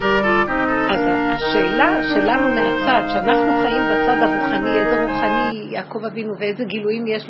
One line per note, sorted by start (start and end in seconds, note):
0.00 0.47 G3
0.00 0.22 G4
0.00 0.22 A#4
0.00 0.47 D5
0.22 0.46 F4
0.22 0.45 A4
0.46 0.93 C4
0.46 0.92 D#4
0.46 0.67 G4
0.46 0.92 D#5
0.67 0.90 A4
0.92 1.38 A#3
0.92 1.38 D4
0.92 2.30 A#4
0.92 1.38 F5
1.38 1.83 D#3
1.38 3.23 D#4
1.38 2.78 G5
1.83 2.06 D#4
2.08 2.31 D4
2.31 2.55 C4
2.31 3.22 C5
2.55 2.78 A#3
2.79 3.24 G#3
2.79 3.70 F5
3.22 3.68 A#3
3.22 3.69 D4
3.22 4.61 A#4
3.68 4.14 D#3
3.68 5.52 D#4
3.68 4.62 G5
4.15 4.38 D#4
4.39 4.60 C#4
4.60 4.82 C4
4.60 5.06 G#4
4.60 5.06 D#5
4.82 5.05 A#3
5.06 5.52 G#3
5.06 5.52 C5
5.06 5.52 G#5